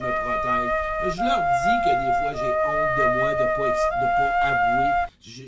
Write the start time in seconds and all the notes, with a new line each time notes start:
0.00 D#5
1.17 F5
2.33 D#5
3.90 F5